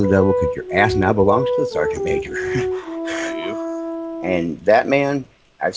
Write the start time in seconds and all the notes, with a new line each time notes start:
0.00 B4
0.57 F#4
1.15 B4
1.71 A4
1.96 G4
2.25 F#4
2.82 E4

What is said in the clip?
the devil because your ass now belongs to the sergeant major. Yep. and that man, I've